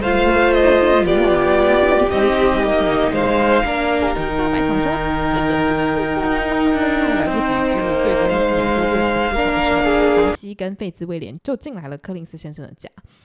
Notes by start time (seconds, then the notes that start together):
0.00 A3 F4 C5 F5
0.53 D#5
1.03 B3 G4 D5
2.09 C4 D#4 D#5
2.62 A#3
3.11 G#3 C5 F5
3.63 A#3 D4 A#4
4.14 D#3 D#4 G5
6.22 D#4
6.73 D4
7.25 C4 C5
7.80 A#3
8.28 G#3 F5
9.31 A#3 D4 A#4
9.84 G#4